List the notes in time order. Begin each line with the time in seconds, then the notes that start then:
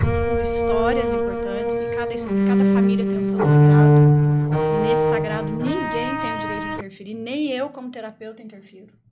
0.02 A#3
2.26 G3
3.42 D3
4.53 D#3
5.66 D#4